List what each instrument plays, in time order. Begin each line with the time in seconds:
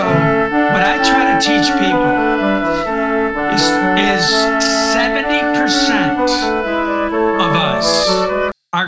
0.00 bassoon A3, clarinet C#4, oboe A4, flute E5
0.49 clarinet D4, bassoon D4, flute F#5
0.94 bassoon C#4, clarinet E4, flute G5
1.43 clarinet D4, bassoon D4, flute F#5
1.66 bassoon C#4
1.89 bassoon B3, oboe B4
2.15 bassoon A3
2.35 bassoon G3, flute E5
2.62 bassoon E3
2.84 bassoon A3, clarinet C#4, oboe A4
3.33 bassoon D3, clarinet D4, flute F#5
3.56 bassoon E3
3.80 bassoon F#3
4.05 bassoon D3
4.24 bassoon A3, clarinet C#4, flute E5
5.21 bassoon D4, clarinet D4, flute F#5
5.70 bassoon C#4
6.15 bassoon B3, oboe B4
6.40 bassoon A3
6.62 bassoon G#3, clarinet E4, flute E5
6.86 flute D5
7.10 bassoon A3, oboe A4, flute C#5
7.32 bassoon G#3
7.49 bassoon G3
7.56 bassoon F#3, clarinet A3, flute D5
7.81 bassoon E3, oboe G#4
8.04 bassoon F#3, clarinet F#4, oboe A4
8.27 bassoon G#3, oboe B4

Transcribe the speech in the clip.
mm. what I try to teach people is, is 70% of us are